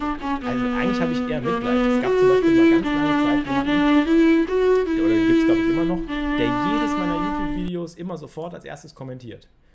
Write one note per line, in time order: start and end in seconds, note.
0.00 0.18 D4
0.20 0.41 C#4
0.41 1.42 B3
1.43 1.62 A#3
1.62 2.02 B3
2.03 2.41 F#4
2.41 2.82 E4
2.83 3.43 D4
3.46 3.65 C#4
3.65 4.05 D4
4.05 4.46 E4
4.48 4.86 F#4
4.86 6.07 E4
6.07 7.68 D4